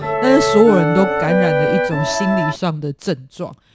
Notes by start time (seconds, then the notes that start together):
0.00 A3 A4 C#5 E5
0.64 D4 D5 F#5
0.97 C#4
1.26 B3 B4 G5
1.90 C#4 E4 E5 A5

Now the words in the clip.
但是所有人都感染了一种心理上的症状。